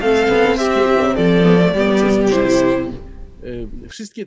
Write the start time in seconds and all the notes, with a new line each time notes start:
0.00 A3 C4 A4 F5
0.28 B3
0.56 C4 G4 E5
1.15 F3 A4 D5
1.43 B3
1.60 A3
1.72 G3 B3 G4
2.30 C3 E4 C5